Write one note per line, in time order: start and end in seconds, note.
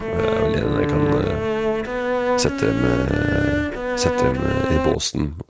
0.00 0.60 A3
0.62 1.22 D3
1.22 1.84 A3
1.85 2.46 B3
2.46 3.08 C#4
3.09 3.71 D4
3.75 4.35 B3
4.35 4.95 C4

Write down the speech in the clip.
Det er vel det jeg kan uh, Sette dem, eh, sette dem i båsen.